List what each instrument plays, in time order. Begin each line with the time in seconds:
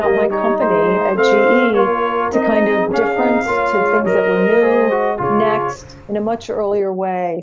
0.00 tuba G3, trombone A#3, trumpet D#5, horn D#5
0.29 trombone D#4, horn G4, trumpet C#5
0.59 tuba G#3, horn G#4, trumpet C5
1.14 tuba A3, trombone C4, horn C5, trumpet F5
1.71 tuba A#3, trombone F4, horn A#4, trumpet C#5
2.31 tuba C4, trombone D#4, trumpet D#5
2.60 horn G#4
2.90 tuba C#4, trombone C#4, trumpet F5
3.15 tuba C4, trombone D#4
3.46 tuba A#3, trombone F4, horn C#5
3.73 tuba G#3
4.04 tuba F#3, trombone A#4, trumpet D#5
4.32 horn C5
4.50 horn A#4
4.61 tuba G#3, trombone G#4, horn C5
4.90 trombone F#4
5.17 tuba C#3, trombone F4, horn G#4, trumpet C#5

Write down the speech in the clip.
up my company at GE to kind of difference to things that were new, next, in a much earlier way.